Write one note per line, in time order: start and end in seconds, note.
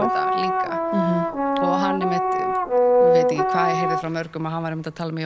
0.00 0.67 F#4
0.67 1.33 E4
1.33 1.99 C#4
1.99 2.66 F#4
2.66 3.34 B3
3.37 4.04 F#4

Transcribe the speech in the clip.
þetta líka. Og hann er með veit ekki hvað ég heyrði frá mörgum að hann var einmitt að tala um að